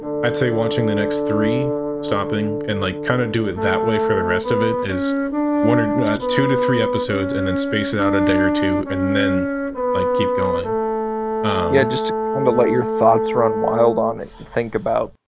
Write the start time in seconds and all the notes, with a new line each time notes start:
0.00 D3
3.55 A3
4.42 B3
4.87 C#4
5.31 D4
6.19 B3
7.06 C#4
7.97 D4
8.84 C#4
9.74 B3
10.62 A3